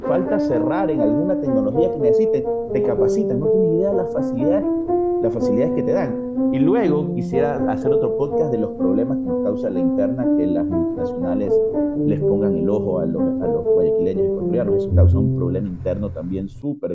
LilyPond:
\new Staff \with { instrumentName = "tuba" } { \time 4/4 \tempo 4 = 123 c'8 d'8 dis'4 d'4 c'8 ais8 | a4 ais8 gis8 g4 a4 | ais8 c'8 d'8 e'8 f'4 b4~ | b4 c'4 f4 ais8 c'8 |
a4 ais4 c'4 b4 | c'4 d'4 e'8 b8 c'8 a8 | d'8 d8 g2 c'8 ais8 | a4 g8 f8 g8 f,8 c4 | }